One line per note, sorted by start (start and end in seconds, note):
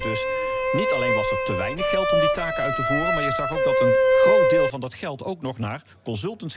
0.00 1.76 C5
1.78 2.36 D5
2.37 3.54 E5
3.54 4.70 C5